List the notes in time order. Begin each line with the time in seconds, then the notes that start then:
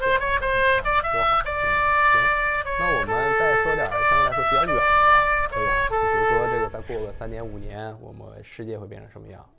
0.00 C5
0.19 C#5
0.40 C5
0.84 D5
1.03 E5
1.45 D5
2.65 C#5
3.07 A4
3.91 D5
4.31 E5
4.67 D5
5.51 C#5
5.90 A4